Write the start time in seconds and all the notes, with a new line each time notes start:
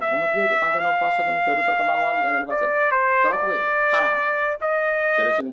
0.00 E5
0.79 F5
2.50 D5
2.91 C5
3.32 D5
4.61 D#5